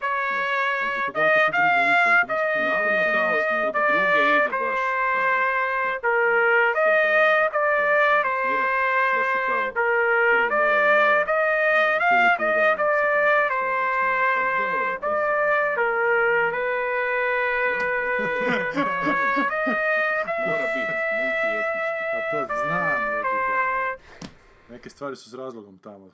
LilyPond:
\new Staff \with { instrumentName = "trumpet" } { \time 4/4 \tempo 4 = 80 cis''4. dis''8 f''4 dis''4~ | dis''4 d''4 c''2 | ais'4 dis''4 d''4 c''4~ | c''4 ais'4 d''4 dis''4 |
f''8 dis''8 d''4 c''2 | d''4 ais'4 b'2~ | b'4 cis''4 dis''4 e''4~ | e''2 d''4 c''4 | }